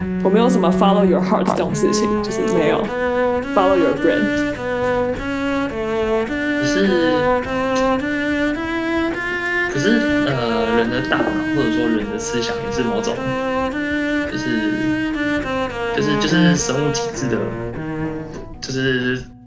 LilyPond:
\new Staff \with { instrumentName = "cello" } { \time 4/4 \tempo 4 = 105 fis2. gis4 | a4 b4 cis'4 d'4 | b4 cis'4 a4 d'4 | b4 c'4 d'4 e'4 |
f'4 d'4 ais4 dis'4~ | dis'4 ais2 c'4 | d'4 dis'4. d'8 c'8 ais8 | gis8 f8 ais4 ais,4 dis4 | }